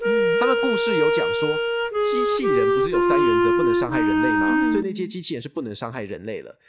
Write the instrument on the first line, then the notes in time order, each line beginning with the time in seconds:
clarinet
0.00 A#4
1.91 G#4
2.41 G4
2.90 F4
3.87 D#4